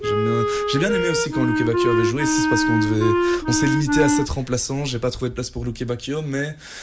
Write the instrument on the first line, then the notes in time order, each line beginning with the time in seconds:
clarinet
0.00 G#4
0.85 A#4
1.28 D#4
1.69 F4
2.16 D#4
2.97 F4
3.41 D#4
3.83 D4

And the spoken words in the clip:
J'aime bien. J'ai bien aimé aussi quand Luke Bacchio avait joué. Ici, c'est parce qu'on devait, on s'est limité à sept remplaçants. J'ai pas trouvé de place pour Luke Bacchio, mais